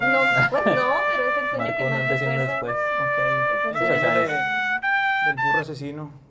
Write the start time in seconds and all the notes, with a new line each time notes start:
0.00 F5
0.54 D5
1.59 E5
2.66 D5
3.74 E5
4.28 F#5
4.81 G5
5.36 A5